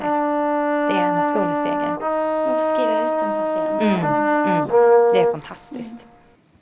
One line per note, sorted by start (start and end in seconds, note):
0.00 2.00 D4
2.00 4.00 D#4
4.01 4.68 D4
4.69 5.36 A#3